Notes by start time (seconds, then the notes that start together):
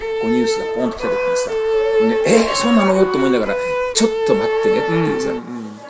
0.00 A4
0.98 B4
1.48 A4
2.45 C#5
2.93 F#4
3.45 B4
3.94 A4